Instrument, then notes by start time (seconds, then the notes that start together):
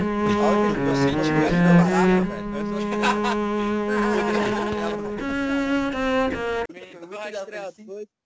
cello
0.00 G#3
0.76 C#3
1.12 D#3
1.50 F3
1.86 F#3
2.22 G#3
5.20 C#4
5.93 C4
6.33 A#3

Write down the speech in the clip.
A hora que a gente eu senti o giro da barata, velho. Antes ela dela, velho. Muito